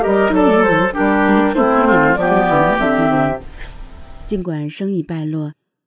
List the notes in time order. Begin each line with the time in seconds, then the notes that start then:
0.00 G3 G4 A#4 D#5
0.31 F#3 A4 D5
0.62 C5
0.93 G3 D4 G4 A#4
1.54 A3 C4 E4 C5
1.87 F4
2.15 F3 B3 G4 D5
2.48 E3
2.77 D3 C4 E5
3.08 C3